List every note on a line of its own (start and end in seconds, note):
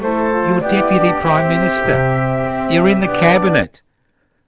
0.00 0.61 A3
0.00 0.31 E4
0.00 0.63 A4
0.00 0.60 C5
0.31 0.62 F4
0.60 1.22 B3
0.60 0.94 E4
0.60 3.64 G4
0.60 1.21 D5
0.94 1.22 D4
1.22 3.03 C4
1.22 1.83 C4
1.22 3.02 E5
1.84 2.44 C3
2.44 3.05 C4
3.02 3.64 B3
3.02 3.64 D4
3.02 3.62 D5